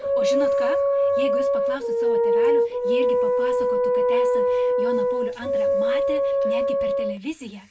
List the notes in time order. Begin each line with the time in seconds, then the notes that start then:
0.00 C#5
1.80 A#4
2.70 B4
5.41 C#5